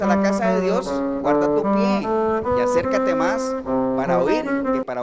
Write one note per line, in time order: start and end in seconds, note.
0.01 0.41 G3
0.42 0.82 F#3
0.84 1.22 C#3
1.22 1.62 D3
1.62 2.02 G3
2.02 2.42 A3
2.42 2.82 B3
2.82 3.62 C4
3.64 4.05 C3
4.05 4.25 F3
4.25 4.44 D#4
4.44 4.63 C#4
4.63 4.83 C4